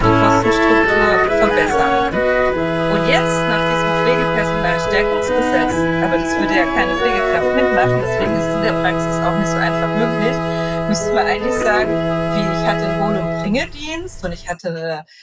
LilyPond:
<<
  \new Staff \with { instrumentName = "flute" } { \time 4/4 \tempo 4 = 142 a'4 cis''4 dis''4 e''8 gis''8 | fis''4 dis''4 e''2~ | e''1~ | e''8 fis''4 gis''2~ gis''8~ |
gis''8 fis''8 e''8 dis''4. e''4~ | e''1~ | e''2. dis''4 | e''1 | }
  \new Staff \with { instrumentName = "oboe" } { \time 4/4 e'4 a'2 b'4 | cis''4 b'2.~ | b'1~ | b'2.~ b'8 cis''8~ |
cis''4. b'2~ b'8~ | b'1~ | b'1~ | b'1 | }
  \new Staff \with { instrumentName = "cello" } { \time 4/4 cis'4 e'4 fis'4 e'8 dis'8 | cis'4 fis'4 gis'2~ | gis'1~ | gis'8 dis'4 e'2~ e'8~ |
e'8 fis'2~ fis'8 a'8 gis'8~ | gis'1~ | gis'2. a'8 fis'8 | gis'1 | }
  \new Staff \with { instrumentName = "tuba" } { \time 4/4 a,4 a4 gis8 fis8 gis4 | ais4 b4 e2~ | e2.~ e8 gis8~ | gis8 b4 e4 e'8 dis'8 cis'8 |
b8 ais4 b4 b,4 e8~ | e1~ | e2 gis4 b4 | e1 | }
>>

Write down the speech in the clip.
die Kostenstruktur verbessern. Mhm. Und jetzt nach diesem Pflegepersonalstärkungsgesetz, aber das würde ja keine Pflegekraft mitmachen, deswegen ist es in der Praxis auch nicht so einfach möglich, müsste man eigentlich sagen, wie ich hatte einen Hol- und Bringedienst und ich hatte